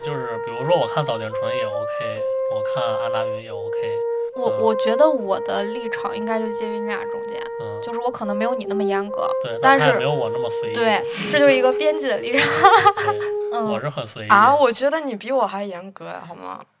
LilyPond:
\new Staff \with { instrumentName = "horn" } { \time 4/4 \tempo 4 = 139 ais'2. c''4 | d''4 c''2. | ais'2 c''2 | ais'1~ |
ais'2. c''4 | g'4 c''4 ais'2~ | ais'2 gis'2 | ais'2 gis'2 | }